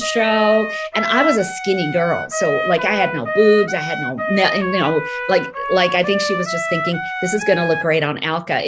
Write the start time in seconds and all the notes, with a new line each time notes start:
0.00 D#5
0.92 E5
1.38 F#5
2.31 D#5
2.77 B4
3.25 D#5
3.67 F#5
4.17 D#5
4.61 C#5
4.83 B4
5.53 C#5
6.02 D5
6.45 E5
6.93 F#5
7.38 G#5